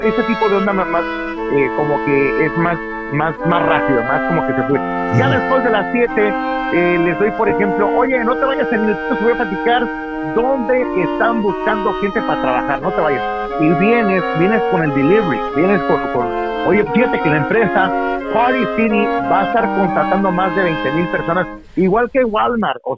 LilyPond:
<<
  \new Staff \with { instrumentName = "flute" } { \time 4/4 \tempo 4 = 89 e''2 cis''2~ | cis''4 d''4 e''4 f''4~ | f''4 g''4 f''2 | g''2.~ g''8 gis''8 |
ais''2 gis''4 fis''4 | f''4 fis''4 gis''4 f''4~ | f''4 fis''4 f''4 dis''4 | f''4 g''4 gis''2 | }
  \new Staff \with { instrumentName = "oboe" } { \time 4/4 cis''4 b'4 a'2~ | a'4 g'2 a'4~ | a'4 c''2 ais'4~ | ais'1~ |
ais'4 dis''2 c''4 | cis''2 dis''4 cis''4 | c''4 ais'4 gis'8 ais'8 c''4 | cis''8 c''8 ais'8 cis''8 c''2 | }
  \new Staff \with { instrumentName = "clarinet" } { \time 4/4 a'4 e'2.~ | e'4 d'4 c'2~ | c'4 dis'2 d'4 | dis'1 |
f'4 fis'4 dis'4 gis'4~ | gis'4 ais'4 gis'2 | f'8 dis'8 cis'8 dis'8 f'8 fis'8 gis'4 | cis'4 dis'2. | }
  \new Staff \with { instrumentName = "bassoon" } { \time 4/4 a4 gis4 a2~ | a4 b4 c'4 f4~ | f4 c'4 gis4 ais4 | dis2. dis'4 |
d'4 dis'4 c'4 gis4 | cis'4 c'8 ais8 c'4 cis'4 | a4 ais8 c'8 cis'4~ cis'16 c'8. | ais8 gis8 g4 gis2 | }
>>